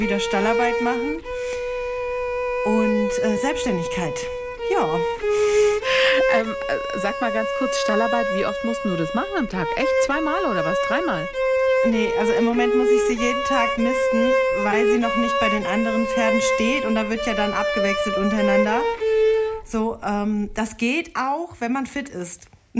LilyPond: \new Staff \with { instrumentName = "violin" } { \time 4/4 \tempo 4 = 98 ais'2 b'2~ | b'2.~ b'8 ais'8~ | ais'8 gis'4 c''4 cis''4.~ | cis''2.~ cis''8 ais'8 |
c''8 cis''2 c''4 ais'8~ | ais'8 gis'4 cis''4 c''4. | gis'8 cis''4 c''2~ c''8 | d''2 c''8 ais'8 a'4 | }